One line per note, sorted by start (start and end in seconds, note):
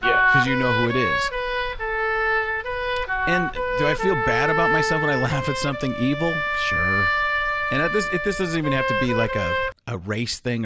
0.01 0.46 F#4
0.46 0.88 B4
0.88 1.31 C#5
1.31 1.75 B4
1.79 2.64 A4
2.64 3.07 B4
3.07 3.51 F#4
3.55 3.98 B4
3.98 5.30 A4
5.30 5.72 C5
5.72 8.58 D5
8.63 9.07 C5
9.07 9.27 B4
9.27 9.71 C5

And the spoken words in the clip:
Yes. because you know who it is. And do I feel bad about myself when I laugh at something evil? Sure. And at this, it, this doesn't even have to be like a, a race thing